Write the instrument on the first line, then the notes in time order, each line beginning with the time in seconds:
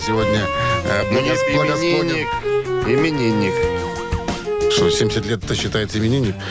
violin
0.00 A#4
0.16 C5
0.39 C#5
0.83 C5
2.19 A#4
2.42 G#4
2.65 F#4
2.87 G#4
3.09 A#4
4.43 G#4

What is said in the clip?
сегодня. э, Ну, не благос- благосклонен. именинник. Именинник. Что, 70 лет это считается именинник?